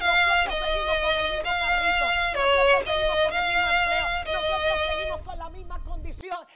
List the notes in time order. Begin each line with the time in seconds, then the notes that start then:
0.00 F5
0.49 D#5
1.44 F5
2.34 C#5
2.86 D#5
3.31 F5
4.25 D#5